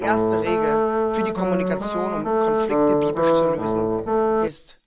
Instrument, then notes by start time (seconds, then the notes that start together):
bassoon
0.01 A2
0.45 A3
1.35 F#3
1.79 G#3
2.23 A3
2.67 D3
3.14 E3
3.56 A2
4.05 A3